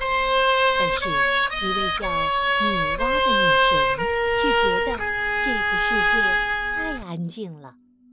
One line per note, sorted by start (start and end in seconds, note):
0.00 1.00 C5
1.00 1.50 C#5
1.50 2.00 D#5
2.02 2.98 C#5
2.98 3.97 C5
3.97 4.97 A#4
4.98 6.98 G#4